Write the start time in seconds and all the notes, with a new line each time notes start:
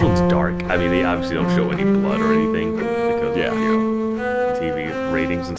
0.00 F3
0.70 C4
1.39 F3
1.76 G3
2.09 A3
2.80 A#3
3.49 A3
4.17 B3
4.88 C4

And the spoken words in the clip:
one's dark. I mean, they obviously don't show any blood or anything because Yeah. of you know TV ratings and